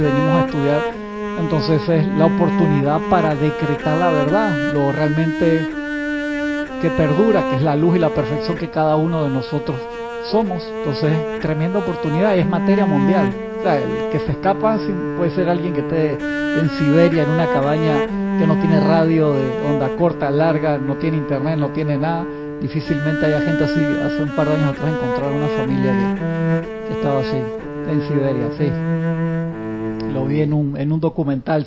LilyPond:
\new Staff \with { instrumentName = "cello" } { \time 4/4 \tempo 4 = 63 c'8 ais8 gis4 g4 gis8 ais8 | c'8 d'8 dis'4 d'4 c'4 | a4 ais2 a4 | ais4 g4 a4 d4~ |
d4 d'8 cis'8 b8 a8 g4 | a4 d2. | d'4. cis'8 b8 a8 g8 e8 | a4 d4 e4 a,4 | }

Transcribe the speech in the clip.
venimos a estudiar. Entonces es la oportunidad para decretar la verdad, lo realmente que perdura, que es la luz y la perfección que cada uno de nosotros somos. Entonces, tremenda oportunidad y es materia mundial. O sea, el que se escapa puede ser alguien que esté en Siberia, en una cabaña que no tiene radio de onda corta, larga, no tiene internet, no tiene nada. Difícilmente haya gente así. Hace un par de años atrás encontrar una familia que, que estaba así, en Siberia, sí. Lo vi en un, en un documental.